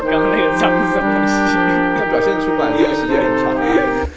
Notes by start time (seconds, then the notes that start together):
0.00 D#3 D#4 G4 C5
0.53 F3
0.99 G3 D4 A#4
1.53 F3
2.05 D#3 D#4
2.56 D3
3.05 C3 A4 C5
3.54 G4 A#4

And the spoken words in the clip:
刚刚那个长是什么东西？那表现出来这个时间很长啊。